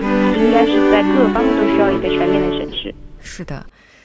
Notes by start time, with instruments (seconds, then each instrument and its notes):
0.00 cello G3, viola B3, violin D4 B4
0.35 cello A3, viola C#4, violin A4
0.67 cello B3, viola D4, violin G4
1.01 cello G3, violin F#4
1.34 viola A3, cello A3, violin C#4 E4
1.69 cello A2, viola G3
1.99 cello D3, viola F#3, violin A3 D4